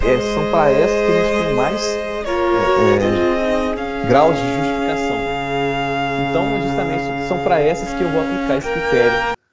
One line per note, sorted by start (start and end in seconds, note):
0.00 2.26 G#3
0.00 2.26 G#4
0.00 2.23 C5
0.00 2.24 D#5
2.24 3.01 A#3
2.24 2.62 F4
2.24 2.99 A#4
2.24 2.99 C#5
2.62 3.00 F#4
2.99 3.76 C4
2.99 3.39 F4
2.99 8.61 G#4
2.99 3.75 D#5
3.40 3.76 D#4
3.76 9.35 C#4
3.76 5.25 C#4
3.76 8.61 F5
5.25 7.86 C#3
7.86 8.61 C#4
8.61 9.35 A#3
8.61 9.35 A#4
8.61 9.35 G5